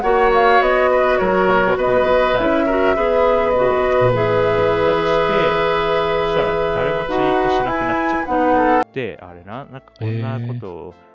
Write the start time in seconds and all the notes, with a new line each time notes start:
0.00 A#3 F#4 C#5 F#5
0.34 F5
0.60 B3 D#5
0.90 B4
1.17 F#3 A#4 C#5
1.76 B3 B4 D#5
2.36 C#4 E4 E5
2.66 F#4 A#4
2.95 B3 G#4 B4
3.50 F#4 D#5
4.12 E3 G#4 E5
7.07 D#4 F#4 F#5
7.64 E4 G#5
8.25 B3 D#4 F#5
8.56 A4